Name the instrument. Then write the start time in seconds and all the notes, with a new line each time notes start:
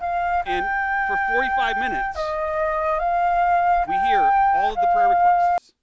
flute
0.00 F5
0.45 G5
2.15 D#5
2.99 F5
3.86 G5
4.75 F5